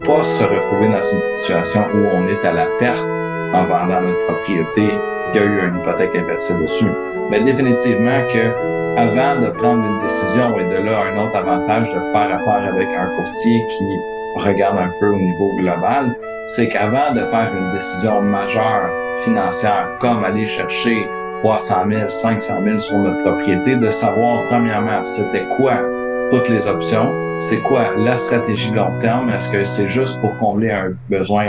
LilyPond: <<
  \new Staff \with { instrumentName = "trumpet" } { \time 4/4 \tempo 4 = 63 e''4 dis''4 cis''4 b'4 | cis''4 dis''4 e''2 | dis''4 e''4 cis''8 d''8 e''4 | fis''4 gis''4 a''2~ |
a''4 e''4 fis''4 d''4~ | d''4 cis''2 e''4 | fis''4 e''4 fis''4 d''4 | cis''2 b'2 | }
  \new Staff \with { instrumentName = "horn" } { \time 4/4 gis'8 a'8 b'4. a'4 gis'8 | a'2 gis'4 fis'4~ | fis'4 gis'4 e'4 a'4~ | a'4 b'4 cis''2~ |
cis''2. b'4~ | b'4 a'2.~ | a'4. g'8 fis'2 | gis'4 fis'8 e'8 dis'2 | }
  \new Staff \with { instrumentName = "trombone" } { \time 4/4 b4. e'2~ e'8~ | e'4 fis'4 e'4 cis'8 a8 | b2 a4. e'8 | d'2 e'2~ |
e'2 cis'4 fis'4~ | fis'2. e'4 | d'4 cis'2 b4~ | b4 ais4 fis2 | }
  \new Staff \with { instrumentName = "tuba" } { \time 4/4 e8 fis8 gis4 a4 e4 | a4 gis8 fis8 cis'4 a8 fis8 | b8 b,8 e4 a8 b8 cis'4 | d'4 b4 a2~ |
a2 ais4 b4~ | b4 fis2 cis'4 | d'4 a4 ais4 b4 | e4 fis4 b,2 | }
>>